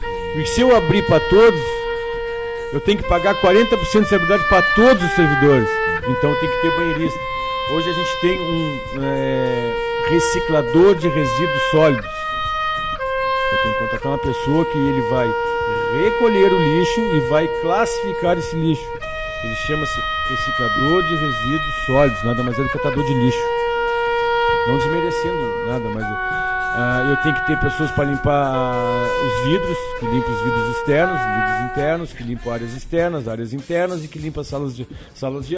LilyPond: \new Staff \with { instrumentName = "oboe" } { \time 4/4 \tempo 4 = 60 ais'2. c''4 | d''4 g'8 a'8 b'4 c''4~ | c''4 ais'2 c''4 | dis''4 c''4 ais'2~ |
ais'2. dis''4~ | dis''2~ dis''8 cis''16 b'16 ais'4~ | ais'2 fis'2~ | fis'8 b'4. ais'4 fis'4 | }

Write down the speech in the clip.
E se eu abrir para todos, eu tenho que pagar 40% de insalubridade para todos os servidores. Entendi. Então tem que ter banheirista. Hoje a gente tem um é, reciclador de resíduos sólidos. Eu tenho que contratar uma pessoa que ele vai recolher o lixo e vai classificar esse lixo. Ele chama-se reciclador de resíduos sólidos, nada mais é do que catador de lixo. Não desmerecendo nada, mas uh, eu tenho que ter pessoas para limpar os vidros, que limpam os vidros externos, vidros internos, que limpam áreas externas, áreas internas e que limpam salas de, salas de